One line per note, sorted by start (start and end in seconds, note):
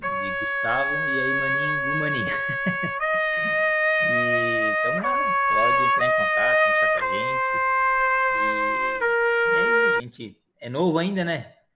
0.02 2.99 C#5
2.99 4.99 D#5
5.03 5.99 C#5
5.99 6.99 D#5
7.00 9.00 C5
9.00 10.00 A#4